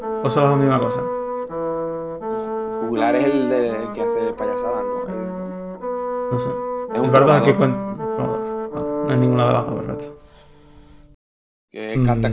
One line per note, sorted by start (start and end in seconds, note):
0.00 0.72 A3
0.74 1.47 B3
1.48 2.19 E3
2.19 2.92 A3
2.94 3.66 D4
3.66 3.96 G#3
3.96 4.32 A#3
4.36 5.06 B3
5.06 5.78 F#3
5.79 6.87 B3
6.87 7.23 A3
7.25 7.96 G3
7.96 8.69 A3
8.70 10.14 D3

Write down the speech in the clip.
¿O son la misma cosa? Un juglar es el, que hace payasadas, ¿no? ¿no? sé. Es un el bardo es el que cuenta. no es ninguna de las dos, perfecto. Que canta mm.